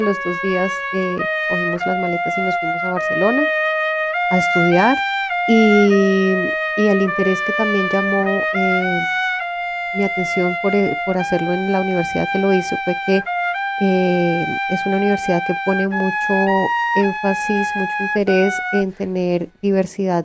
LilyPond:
\new Staff \with { instrumentName = "trumpet" } { \time 4/4 \tempo 4 = 102 cis''2 dis''4 f''4~ | f''4 dis''2 f''4 | g''4 f''4 dis''2 | d''2 dis''8 f''8 fis''4 |
f''2. g''4~ | g''2~ g''8 f''8 g''4~ | g''2. gis''4 | ais''4 gis''2 fis''4 | }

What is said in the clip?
los dos días cogimos las maletas y nos fuimos a Barcelona a estudiar y, el interés que también llamó eh, mi atención eh, por, hacerlo en la universidad que lo hice fue que eh, es una universidad que pone mucho énfasis, mucho interés en tener diversidad